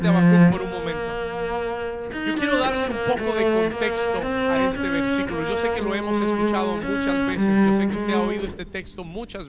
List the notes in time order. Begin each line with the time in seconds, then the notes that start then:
0.00 F3
0.53 A#3
2.12 D#4
2.38 D4
2.67 C4
2.90 A#3
3.18 A3
3.71 A#3
4.22 C4
4.75 C#4
5.28 A#3
5.79 G#3
6.82 C#4
7.36 G3
7.92 G#3